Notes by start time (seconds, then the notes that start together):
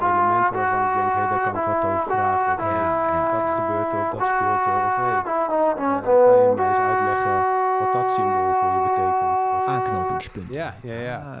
0.00 F4
0.53 F#4
1.54 E4
2.09 F#4
2.58 E4
4.20 F#4
5.25 E4
5.49 D#4
5.76 C#4
6.05 B3
6.57 F#4